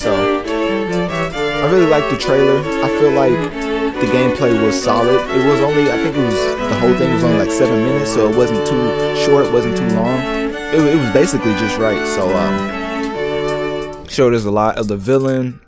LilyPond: <<
  \new Staff \with { instrumentName = "violin" } { \time 4/4 \tempo 4 = 137 d''4 cis''4 d''8 e''8 f''4 | e''4 d''4 cis''4 b'4 | a'4 b'4 cis''4 d''4 | e''4 fis''4 d''4 e''4~ |
e''8 d''8 cis''2 d''4~ | d''2. e''4 | fis''2 g''4 fis''4 | e''2 d''2 | }
  \new Staff \with { instrumentName = "violin" } { \time 4/4 g'4 a'4. cis''8 d''4 | cis''4 b'4 a'4. gis'8 | a'4 fis'2~ fis'8 b'8 | a'2 b'2 |
a'8 gis'8 a'2.~ | a'1~ | a'2 b'4 fis'4 | b'4 a'2. | }
  \new Staff \with { instrumentName = "viola" } { \time 4/4 d'4 e'4 f'8 g'8 a'8 ais'16 a'16~ | a'8 g'8 fis'4 e'4.~ e'16 d'16 | cis'4 d'4 cis'4 b8 g'8 | fis'8 e'8 d'8 e'8 fis'4 b4 |
e'2~ e'8 g'8 fis'4~ | fis'2. cis'4 | d'1~ | d'4 cis'4 fis'2 | }
  \new Staff \with { instrumentName = "cello" } { \time 4/4 ais4 a8 g8 f8 e8 d4 | a4 b4 cis'8 d'8 e'8 e8 | a4 b4 ais4 b4 | cis'4 d'8 cis'8 b8 a8 gis8 fis8 |
e4 a4 a,4 d4~ | d2 fis4 a4 | d'4 cis'4 b4 a4 | g4 a4 d2 | }
>>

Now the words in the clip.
So I really like the trailer. I feel like the gameplay was solid. It was only, I think it was the whole thing was only like seven minutes, so it wasn't too short, wasn't too long. It, it was basically just right. So um, showed us a lot of the villain.